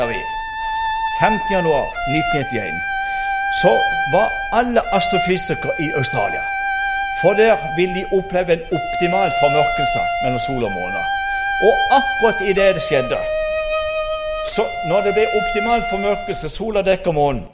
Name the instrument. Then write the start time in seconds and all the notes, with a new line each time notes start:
violin
0.00 A5
1.94 F5
2.41 G5
4.83 F5
5.33 G5
8.71 F5
10.64 G5
12.57 D#5
14.52 F5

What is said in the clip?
Aviv 50.1.1991, så var alle astrofysikere i Australia. For der vil de oppleve en optimal formørkelse mellom sol og måne. Og akkurat idet det skjedde, så når det ble optimal formørkelse, sola dekker månen,